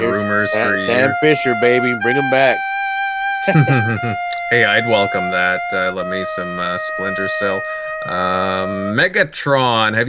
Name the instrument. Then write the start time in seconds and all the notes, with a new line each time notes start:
trumpet
0.00 D#5
1.01 F5
2.00 G5
3.95 F5
5.98 D#5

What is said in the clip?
rumors Sam, for Sam Fisher, baby, bring him back. hey, I'd welcome that. Uh, let me some uh, Splinter Cell. Um, Megatron, have